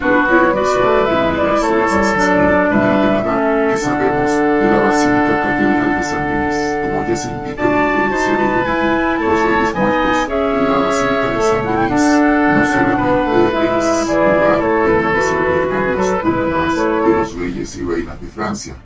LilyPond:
<<
  \new Staff \with { instrumentName = "flute" } { \time 4/4 \tempo 4 = 111 b'8 cis''8 d''4 e''8 d''8 cis''4 | d''4 e''2 fis''4~ | fis''1~ | fis''2 a''2 |
gis''4 a''4 gis''4 e''4~ | e''4. fis''16 g''16 fis''2~ | fis''4 e''4 d''4 cis''8 b'16 cis''16 | b'2. cis''4 | }
  \new Staff \with { instrumentName = "oboe" } { \time 4/4 fis'4 b'2 a'4~ | a'4 b'4 a'2~ | a'1~ | a'2 d''4 c''8 b'8~ |
b'4 cis''4 dis''4 cis''4~ | cis''2 a'2 | b'2 gis'4 a'4~ | a'4 gis'8 a'8 b'4. a'8 | }
  \new Staff \with { instrumentName = "clarinet" } { \time 4/4 d'8 e'8 fis'4 e'2 | d'2 cis'4 d'4~ | d'1~ | d'2 fis'2 |
e'2 dis'4 gis'4~ | gis'4 a'8 e'8 d'2~ | d'4 e'2. | fis'2 e'2 | }
  \new Staff \with { instrumentName = "bassoon" } { \time 4/4 b4. a8 gis4 a8 g8 | fis4 g4 a4 d4~ | d1~ | d2 d'4 dis'4 |
e'4 a4 b4 cis'4~ | cis'4 a4 d'4. cis'8 | b8 a8 gis4 e4 a4 | e4. fis8 gis8 e8 a4 | }
>>